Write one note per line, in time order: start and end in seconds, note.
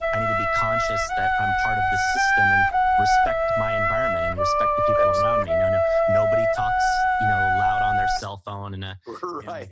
0.00 1.08 E5
1.08 2.15 F#5
2.15 2.70 G5
2.71 3.26 F#5
3.26 4.35 E5
4.36 5.45 D5
5.46 6.55 E5
6.55 8.18 F#5